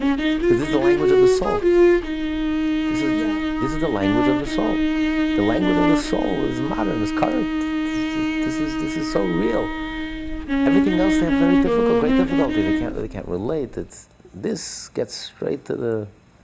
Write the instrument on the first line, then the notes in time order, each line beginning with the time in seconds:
viola
0.00 C#4
0.18 D#4
0.40 F4
0.62 D#4
0.81 F4
0.98 F#4
1.44 G#4
1.61 F4
2.02 D#4
4.00 D4
4.46 D#4
5.61 D4
6.04 D#4
10.47 C#4
10.86 D#4
11.27 C#4
11.66 A#3
12.06 C4
12.29 C#4
12.48 D#4